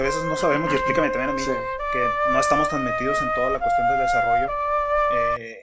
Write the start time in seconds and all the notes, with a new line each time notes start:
0.02 C5
1.78 D5
2.68 D#5
3.60 F5
4.47 D5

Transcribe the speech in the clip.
a veces no sabemos y explícame también a mí que no estamos tan metidos en toda la cuestión del desarrollo. Eh,